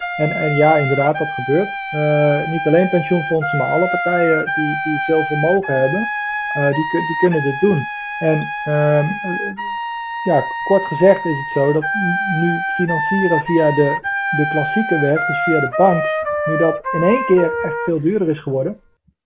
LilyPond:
\new Staff \with { instrumentName = "trumpet" } { \time 4/4 \tempo 4 = 107 f''2 g''2~ | g''2 f''2 | g''2 gis''2 | ais''4 gis''2.~ |
gis''4 ais''2.~ | ais''4 g''2 a''4 | ais''4 g''2 f''4 | dis''4 d''4 c''4 ais'4 | }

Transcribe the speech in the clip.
En, en ja, inderdaad, dat gebeurt. Niet alleen pensioenfondsen, maar alle partijen die, die veel vermogen hebben, die, die kunnen dit doen. En um, ja, kort gezegd is het zo dat nu financieren via de de klassieke weg, dus via de bank, nu dat in één keer echt veel duurder is geworden,